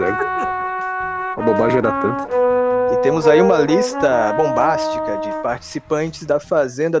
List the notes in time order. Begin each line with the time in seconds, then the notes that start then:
0.00 F#4
1.39 D#4
1.82 C#4
2.28 B3
3.21 A#3
3.68 B3
3.91 C#4
4.11 D#4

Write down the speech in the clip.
ego. A bobagem era tanta. E temos aí uma lista bombástica de participantes da Fazenda